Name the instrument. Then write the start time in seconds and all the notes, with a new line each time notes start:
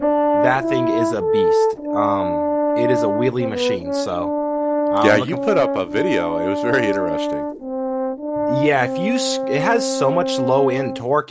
horn
0.00 D4
0.59 E4
1.18 A4
1.76 D4
3.37 C4
3.50 B3
3.79 C#4
4.09 D4
5.26 C#4
5.83 D4
7.59 C4
8.17 D4
8.73 C4